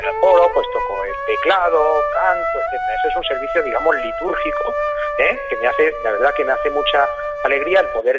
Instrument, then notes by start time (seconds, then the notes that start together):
flute
0.01 A4
0.52 B4
1.06 C#5
1.63 D5
2.13 E5
2.67 F#5
3.22 E5
4.26 D5
5.34 C#5
5.90 D5